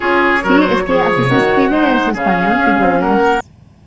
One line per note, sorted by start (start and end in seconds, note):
0.00 0.44 C#4
0.00 0.40 F4
0.00 0.43 G#4
0.00 1.28 C#5
0.43 0.86 F#3
0.43 0.87 F#4
0.43 0.60 A#4
0.60 0.82 C5
0.86 1.28 F3
0.86 1.30 G#4
0.86 1.71 C#5
1.28 1.69 D#3
1.28 1.73 F#4
1.28 2.14 F#5
1.69 2.12 G#3
1.69 2.13 D#4
1.69 2.13 C5
2.13 2.57 C#3
2.13 3.41 C#4
2.13 2.98 G#4
2.13 3.01 F5
2.57 2.78 C#4
2.80 3.00 C4
3.00 3.41 A#3
3.00 3.41 A#4
3.00 3.41 F#5